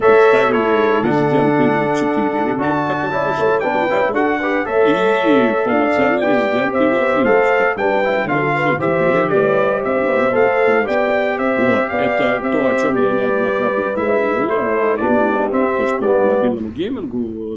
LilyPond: <<
  \new Staff \with { instrumentName = "trumpet" } { \time 4/4 \tempo 4 = 116 e''4 cis''4 fis''2~ | fis''4 a''2 g''4 | fis''4 e''2 f''4 | g''4 e''4 f''4 g''4 |
f''4 e''4 d''4 e''4 | f''4 g''4 e''4 f''4 | e''4 d''2 e''4 | c''4 d''4 e''4 d''4 | }
  \new Staff \with { instrumentName = "horn" } { \time 4/4 cis''4 a'2.~ | a'2 d''8 cis''8 b'4 | a'8 b'8 cis''2 d''4~ | d''4 c''2 b'4 |
a'8 b'8 c''4 b'4 c''4~ | c''4 d''4 c''4 d''4 | c''4 b'2. | a'4 g'2. | }
  \new Staff \with { instrumentName = "trombone" } { \time 4/4 a'4 e'4 d'2~ | d'4 fis'4 e'4 d'8 e'8 | fis'8 g'8 a'2. | g'2 a'4 d'8 e'8 |
f'4 g'2. | a'4 g'2.~ | g'2. e'4~ | e'4 d'4 c'4 b4 | }
  \new Staff \with { instrumentName = "tuba" } { \time 4/4 a2 d2~ | d4 d'4 cis'8 a8 b8 cis'8 | d'4 a2 d'8 c'8 | b4 c'8 b8 a4 g4 |
d4 e8 f8 g4 c'8 b8 | a4 b4 c'4 b4 | c'4 g2 gis4 | a4 b4 c'4 g4 | }
>>